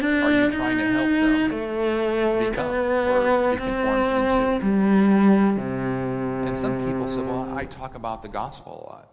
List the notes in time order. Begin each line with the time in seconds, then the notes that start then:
0.00 D4
0.51 D#4
1.50 A3
2.56 B3
3.58 C4
4.61 G3
5.57 C3